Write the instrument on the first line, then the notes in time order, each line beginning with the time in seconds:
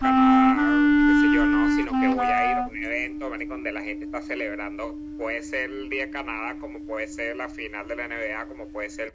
clarinet
0.01 C4
0.54 D4
1.89 C4
2.15 B3
2.68 D4